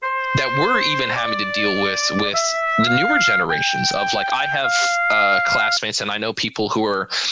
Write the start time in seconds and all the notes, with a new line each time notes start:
0.02 C5
1.14 D5
2.32 E5
2.86 F5
3.48 G5
4.62 F5